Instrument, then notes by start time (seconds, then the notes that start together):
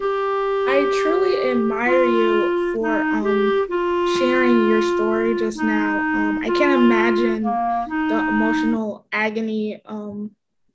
clarinet
0.00 G4
1.85 F4
2.79 D#4
3.21 G4
3.68 F4
5.54 D#4
6.44 F4
7.41 A#3
7.86 D#4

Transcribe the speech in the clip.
i truly admire you for um, sharing your story just now um, i can't imagine the emotional agony um,